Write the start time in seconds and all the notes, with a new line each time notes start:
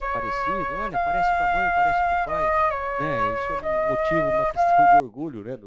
0.00 C#5
0.92 F5
2.27 D#5
2.70 C#5
3.62 D#5
4.55 F5